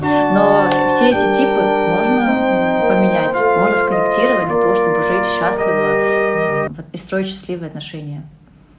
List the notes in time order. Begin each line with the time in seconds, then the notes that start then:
0.00 D4 F#4 D5 A5
0.59 C5
1.11 G3 D4 A#4 G5
2.22 C4 D#4 C5
2.79 A#3
3.33 A3 F4 F5
3.91 D#5
4.46 A#3 A#4 D5
5.57 G3 G4 D#5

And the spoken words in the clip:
Но все эти типы можно поменять, можно скорректировать для того, чтобы жить счастливо э, и строить счастливые отношения.